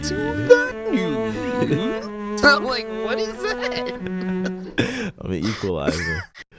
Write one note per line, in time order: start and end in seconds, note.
0.00 0.67 D4
0.69 1.34 A3
1.34 1.67 B3
1.69 2.02 A3
2.02 2.68 G#3
2.69 3.35 A3
3.35 3.99 B3
3.99 4.65 F#3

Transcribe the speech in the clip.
to the news. I'm like, what is that? I'm an equalizer.